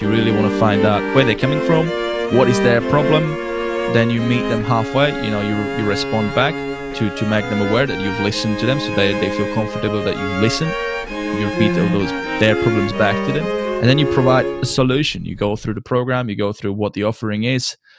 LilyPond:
<<
  \new Staff \with { instrumentName = "violin" } { \time 4/4 \tempo 4 = 130 g'4. a'8 ais'4 c''4 | d''4 dis''4 c''4 cis''4~ | cis''4 dis''4 f''2~ | f''2.~ f''8 dis''8 |
f''4 g''4 gis''2~ | gis''4 dis''4 f''4 g''4 | gis''2 g''4 f''4 | dis''2 cis''2 | }
  \new Staff \with { instrumentName = "violin" } { \time 4/4 d'2 g'4 f'4~ | f'4 g'4 f'2~ | f'4 gis'2.~ | gis'1~ |
gis'4 ais'4 c''2~ | c''2 cis''2 | c''2 ais'4 gis'8 cis''8~ | cis''4 c''4 gis'2 | }
  \new Staff \with { instrumentName = "viola" } { \time 4/4 ais4. c'8 d'4 c'4 | ais2 c'4 ais4~ | ais4 c'4 cis'2~ | cis'1~ |
cis'2 dis'2~ | dis'4 gis'2 ais'4 | dis'4 f'8 dis'8 cis'8 dis'8 f'4 | ais'4 gis'8 fis'8 f'2 | }
  \new Staff \with { instrumentName = "cello" } { \time 4/4 g2. a4 | ais4 g4 a4 ais4~ | ais4 gis4 cis'2 | cis2. cis'4 |
b4 ais4 gis2~ | gis2 cis'4 ais4 | gis4 f4 ais8 c'8 cis'4 | g4 gis4 cis2 | }
>>